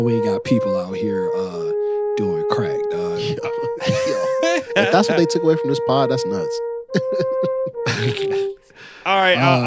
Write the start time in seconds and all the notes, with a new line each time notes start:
0.00 A#4
0.44 C5
0.88 A#4
1.51 G#4
3.39 A#4
3.79 C5
4.66 A#4
6.89 C5
7.73 A#4
7.96 G#4
8.14 G4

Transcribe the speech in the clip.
we ain't got people out here uh, doing crack, dog. yo, yo. If that's what they took away from this pod, that's nuts. all right uh,